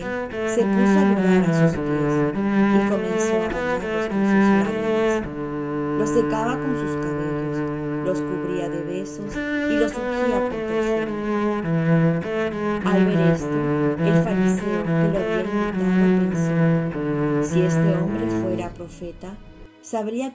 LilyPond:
\new Staff \with { instrumentName = "cello" } { \time 4/4 \tempo 4 = 103 b8 a8 g4 fis8 e8 d4 | g4 a4 b8 a8 g4 | a4 d2.~ | d1 |
d'4 b4 a4 gis4 | e4 a8 gis8 fis8 e8 d4 | e8 fis8 gis8 e8 a8 gis8 fis4 | e4 d4 e4 a,4 | }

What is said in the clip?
él, se puso a llorar a sus pies y comenzó a bañarlos con sus lágrimas. Los secaba con sus cabellos, los cubría de besos y los ungía con perfume. Al ver esto, el fariseo que lo había invitado pensó, si este hombre fuera profeta, sabría